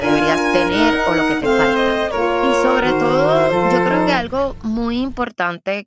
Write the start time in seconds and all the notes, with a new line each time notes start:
0.00 D4 F4 A#4 G#5
0.17 F4
0.36 A#4
0.70 D#4 F#5
1.41 A3 C4 C5 F5
1.75 D#5
2.11 A#3 F4 A#4 C#5
2.79 D#3 F#4 C5
3.49 F3 F4 A4
3.86 D#4